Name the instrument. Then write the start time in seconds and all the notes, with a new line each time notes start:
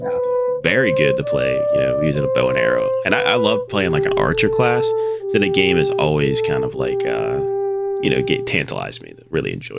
horn
0.00 B4
0.64 C5
1.22 D5
2.13 C5
3.05 B4
3.68 G4
4.28 A4
5.19 G4
6.13 A4
6.73 G4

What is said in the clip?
yeah. very good to play, you know, using a bow and arrow. And I, I, love playing like an archer class. So the game is always kind of like, uh, you know, get tantalized me to really enjoy